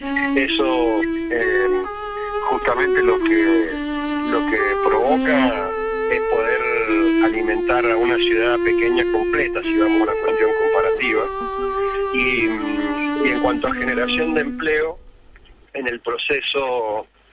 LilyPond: \new Staff \with { instrumentName = "viola" } { \time 4/4 \tempo 4 = 131 cis'4 e'2 fis'4 | gis'2 fis'4 e'4 | d'2 g'4 c'4 | a'2. e'4 |
f'1~ | f'4 e'4 a'2 | g'2. e'8 d'8~ | d'4.~ d'16 c'16 b2 | }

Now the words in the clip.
Eso eh, justamente lo que, lo que provoca es poder alimentar a una ciudad pequeña completa, si vamos a una cuestión comparativa. Y, en cuanto a generación de empleo, en el proceso,